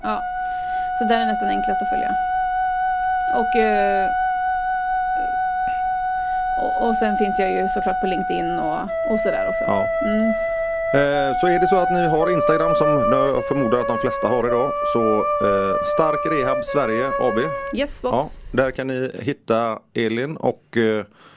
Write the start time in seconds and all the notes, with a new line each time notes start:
0.00 F#5
8.85 E5
11.09 F#5
12.18 D5
13.33 C#5
14.46 D5
16.65 C#5